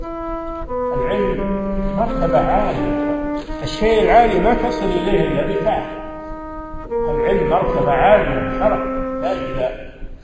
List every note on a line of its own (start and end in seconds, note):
0.00 0.66 E4
0.66 1.35 B3
1.35 2.04 G3
2.05 2.73 C4
2.73 3.42 D4
3.46 6.89 D#4
6.89 7.58 A#3
7.60 8.24 B3
8.24 9.62 C4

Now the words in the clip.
العلم مرتبة عالية. الشيء العالي ما تصل إليه إلا بتعب العلم مرتبة عالية شرف يحتاج إلى